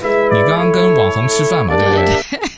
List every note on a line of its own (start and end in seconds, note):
0.00 0.57 G#3
0.00 1.68 E4
0.00 0.56 B4
0.00 0.30 E5
0.30 0.57 D5
0.57 1.69 A3
0.57 1.67 A4
0.57 1.68 C#5
1.67 2.22 A#3
1.67 2.22 D4
1.67 2.22 G4
1.67 1.96 D5
1.96 2.22 E5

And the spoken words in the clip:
你刚刚跟网红吃饭嘛，对不？对，